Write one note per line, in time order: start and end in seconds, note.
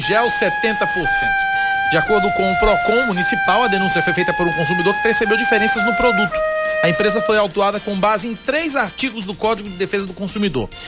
0.00 1.03 G#5
1.03 2.07 G5
2.07 3.12 F5
3.15 4.17 G5
4.17 5.22 G#5
5.24 5.76 G5
5.76 6.29 F5
6.31 7.36 D#5